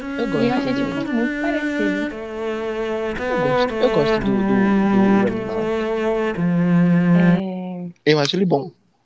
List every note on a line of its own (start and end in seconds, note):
0.00 1.05 C#4
1.06 2.10 D4
2.10 3.15 A3
3.18 3.68 B3
3.68 4.21 A3
4.22 5.27 G3
5.28 6.33 A3
6.36 7.40 F3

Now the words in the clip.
Eu E gosto eu achei, dele. tipo, muito parecido. Eu gosto. Eu gosto do, do, do Rami Malek. É, Eu acho ele bom.